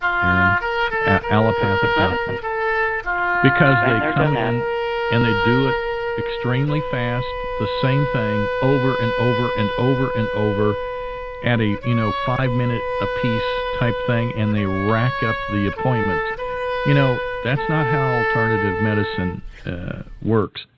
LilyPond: \new Staff \with { instrumentName = "oboe" } { \time 4/4 \tempo 4 = 99 f'4 ais'8 a'8 ais'2 | a'4 f'2 ais'4~ | ais'2. b'4~ | b'1~ |
b'2.~ b'8 cis''8~ | cis''8 b'2.~ b'8 | cis''2 a'4 b'4~ | b'4 a'2. | }